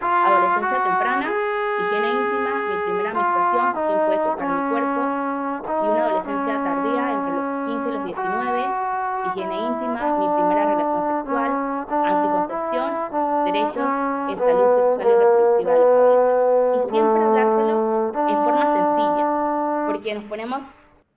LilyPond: \new Staff \with { instrumentName = "trombone" } { \time 4/4 \tempo 4 = 96 f'4 fis'4 gis'2~ | gis'4 f'4 dis'4 cis'4~ | cis'4 dis'4 cis'2~ | cis'4 fis'2 e'4 |
d'2 cis'4 d'4 | e'4 d'4 cis'4 b4 | ais4 b2 a4~ | a4 d'2. | }